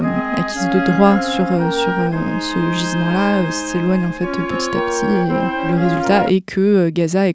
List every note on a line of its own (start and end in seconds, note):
0.00 0.54 G#3
0.00 0.52 C4
0.00 1.57 G#4
0.00 0.53 D#5
0.52 2.09 C#4
0.52 1.06 C#4
0.52 1.59 F5
1.06 1.59 C4
1.57 2.10 A#3
1.57 2.09 A#4
1.57 2.10 G5
2.09 4.20 G#3
2.09 4.19 D#4
2.09 4.21 C5
2.09 4.73 G#5
4.19 4.47 C#4
4.19 5.24 F4
4.19 5.27 C#5
4.47 4.72 C4
4.72 5.25 A#3
4.72 5.79 G5
5.26 5.54 C4
5.26 5.78 E4
5.26 5.75 C5
5.54 6.30 C#4
5.75 6.30 F4
5.75 6.01 G#4
5.75 6.30 F5
6.02 6.28 A#4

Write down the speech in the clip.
acquise de droit sur, sur ce gisement-là s'éloigne en fait petit à petit et le résultat est que Gaza est